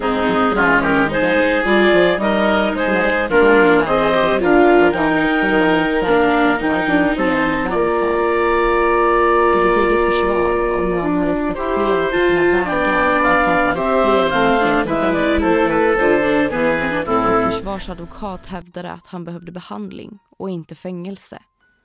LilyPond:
<<
  \new Staff \with { instrumentName = "clarinet" } { \time 4/4 \tempo 4 = 109 gis'4. ais'8 c''4 d''4 | dis''4 c''4 ais'4 dis''4 | f''4 g''2 f''4 | g''4 a''4 ais''2~ |
ais''1~ | ais''2 a''4 g''4 | f''4 e''4 f''4 e''8 d''8 | c''8 b'8 c''4 b'4 a'4 | }
  \new Staff \with { instrumentName = "oboe" } { \time 4/4 dis'4 f'8 g'8 gis'2 | ais'4 gis'4 f'4 c''4 | ais'1~ | ais'4 c''4 d''2~ |
d''1~ | d''4 c''2 d''4~ | d''4 c''2 b'4 | a'2 gis'4 e'4 | }
  \new Staff \with { instrumentName = "viola" } { \time 4/4 c'4 cis'4 dis'4 f'4 | dis'2 d'4 gis'8 g'8 | f'4 dis'2 d'4 | dis'2 f'2~ |
f'1~ | f'4 g'4 f'4 d'4~ | d'4 g'4 c'8 d'8 e'4~ | e'4 f'8 d'8 b8 c'16 d'16 c'4 | }
  \new Staff \with { instrumentName = "bassoon" } { \time 4/4 gis,4 gis2 g8 f8 | g4 gis4 ais4 c'4 | d'4 dis'4 dis4 ais4 | dis'8 d'8 c'4 ais2~ |
ais1 | d'4 e'4 f'4 b4~ | b4 c'4 a4 gis4 | a4 d4 e4 a,4 | }
>>